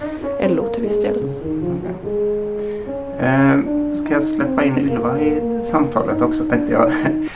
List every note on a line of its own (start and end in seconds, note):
0.00 0.18 D#4
0.22 0.42 C#4
0.42 0.60 C4
0.60 0.80 A#3
0.84 1.21 G#3
1.21 1.40 C#3
1.40 1.61 D#3
1.61 1.81 F3
1.82 2.02 F#3
2.04 2.85 G#3
2.86 3.65 C#4
3.65 4.04 D4
4.04 4.44 D#4
4.44 4.85 C4
4.88 6.08 A#3
6.08 6.48 D#4
6.48 6.78 D4
6.78 7.28 D#4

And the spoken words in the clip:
LO till viss del. Okay. Eh, ska jag släppa in Ylva i samtalet också tänkte jag.